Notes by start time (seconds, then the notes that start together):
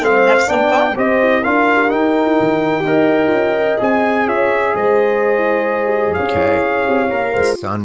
0.00 A3 C4 C5 F5
0.46 B3 D4 D5 G5
0.95 C4 G4 C5 D#5
1.41 D4 F4 A#4 F5
1.88 D#4 G5
2.40 D#3
2.84 D#4 A#4 D#5
3.31 C#4
3.78 C4 G#4 G#5
4.26 C#4 C#5 E5
4.74 G#3 C5 D#5
6.13 C#4 C#5 F5
6.88 C4
7.09 A#3 A#4
7.33 G#3 C5